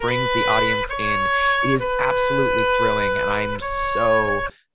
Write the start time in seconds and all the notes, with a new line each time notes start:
0.00 B4
0.89 C#5
1.79 B4
3.60 C#5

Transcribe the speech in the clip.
brings the audience in. It is absolutely thrilling. And I'm so